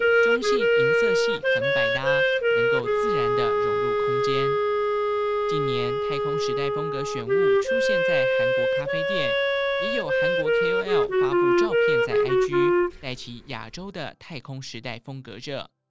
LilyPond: \new Staff \with { instrumentName = "clarinet" } { \time 4/4 \tempo 4 = 149 ais'4 gis'8 ais'2 c''8 | cis''4 c''4 ais'4 gis'4~ | gis'1~ | gis'1~ |
gis'2 g'4 c''4~ | c''2 cis''2~ | cis''4 c''4 ais'4 gis'8 fis'8 | f'4 ais'4 gis'8 fis'8 f'4 | }